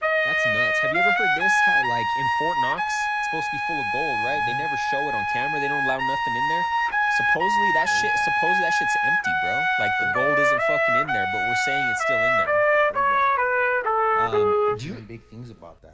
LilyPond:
\new Staff \with { instrumentName = "trumpet" } { \time 4/4 \tempo 4 = 130 dis''2 f''8 fis''8 gis''4 | ais''2 gis''2~ | gis''1~ | gis''4 ais''2 gis''4 |
ais''4 gis''2. | fis''2 d''4 e''4 | fis''2 e''4 d''4 | cis''4 b'4 a'4 gis'4 | }